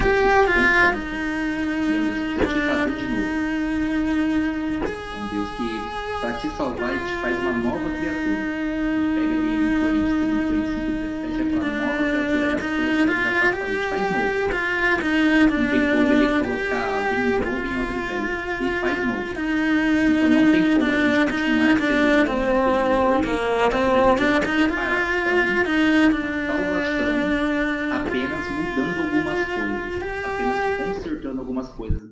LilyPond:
\new Staff \with { instrumentName = "cello" } { \time 4/4 \tempo 4 = 62 g'8 f'8 dis'4. d'8 dis'4~ | dis'4 gis'2 f'4 | dis'1 | d'4 dis'8 f'8 g'4 f'8 dis'8 |
d'4 g'4 f'2 | dis'4. d'8 dis'8 d'8 c'4 | ais8 c'8 d'16 dis'16 f'4 dis'8 d'4~ | d'4 f'2 g'4 | }